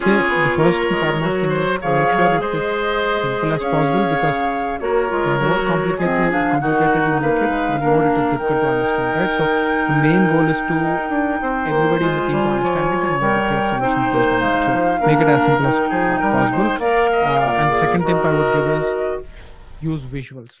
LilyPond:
<<
  \new Staff \with { instrumentName = "flute" } { \time 4/4 \tempo 4 = 100 cis''2. f''4 | dis''2 f''2 | cis''2 dis''8 f''8 fis''4 | f''2 g''2~ |
g''1 | gis''2 g''2 | f''2 g''2 | f''2 dis''2 | }
  \new Staff \with { instrumentName = "oboe" } { \time 4/4 gis'4 ais'4. c''8 cis''4 | c''2 cis''2 | ais'2 gis'4 fis'4 | b'4 ais'2.~ |
ais'2. c''4~ | c''4 cis''2 c''4~ | c''4 ais'4. gis'8 ais'8 c''8 | d''8 dis''8 d''4 ais'2 | }
  \new Staff \with { instrumentName = "clarinet" } { \time 4/4 f'2 fis'4 gis'4~ | gis'1 | fis'8 f'8 fis'4 c'8 d'8 dis'4~ | dis'4 d'4 dis'2~ |
dis'1 | f'2 ais'4 dis'4~ | dis'4 d'4 dis'2 | ais'4. gis'8 fis'2 | }
  \new Staff \with { instrumentName = "bassoon" } { \time 4/4 cis'8 b8 ais8 gis8 fis4 f8 fis8 | gis2 cis'4 cis4 | ais8 gis8 fis4 f4 dis4 | ais8 gis8 ais4 dis2~ |
dis2 dis'8 d'8 c'8 ais8 | gis8 g8 f4 g4 c'8 ais8 | gis8 f8 ais4 dis8 f8 g8 gis8 | ais4 ais,4 dis2 | }
>>